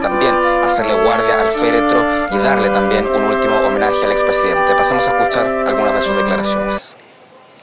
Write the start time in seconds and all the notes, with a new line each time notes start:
0.00 D5 G5
0.06 B3 F4
0.43 F5
0.76 A3 A4 C#5 E5
1.53 D4 D5 F5
2.29 G3 G4 B4
3.03 C4 C5 E5
3.75 B3 D5
4.53 G5
4.92 F5
5.29 C4 E5
5.68 C5
6.03 G3 D5
6.43 B4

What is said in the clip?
también hacerle guardia al féretro y darle también un último homenaje al expresidente. Pasamos a escuchar algunas de sus declaraciones.